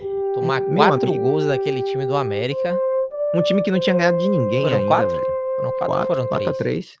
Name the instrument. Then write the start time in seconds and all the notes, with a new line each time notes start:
horn
0.00 G4
2.48 C5
3.10 D5
3.72 C5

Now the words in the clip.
Tomar meu quatro amigo. gols daquele time do América. Um time que não tinha ganhado de ninguém Foram ainda, 4? velho. Foram 4 ou foram 4 a 3? 3.